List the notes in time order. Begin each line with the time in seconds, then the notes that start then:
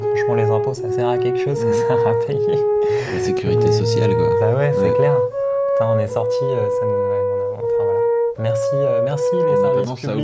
0.00 G#4
0.77 F#4
1.51 A#4
2.27 G#4
3.06 F#4
3.42 G#4
3.80 A#4
4.56 B4
5.31 C#5
6.08 B4
7.58 A#4
8.36 C#5
9.10 B4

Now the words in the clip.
Franchement, les impôts ça sert à quelque chose, ça sert à payer. La sécurité Mais- sociale quoi. Bah ouais, c'est Ouais. clair. Putain, on est sorti, ça nous, ouais, on a, enfin voilà. Merci, euh, merci les On services à publics.